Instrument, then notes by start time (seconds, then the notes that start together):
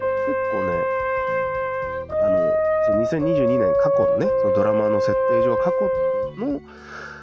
horn
0.00 C5
2.09 D#5
3.18 C#5
4.21 C5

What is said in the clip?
結構ね、あの、その2022年過去のね、そのドラマの設定上は過去 の、や